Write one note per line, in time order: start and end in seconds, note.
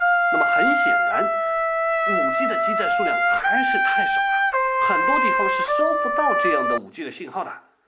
0.00 1.13 F5
1.13 2.83 E5
2.83 3.39 F5
3.42 4.52 G5
4.52 5.66 C5
5.67 6.78 D5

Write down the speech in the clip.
那么很显然，五 G 的基站数量还是太少了，很多地方是收不到这样的五 G 的信号的。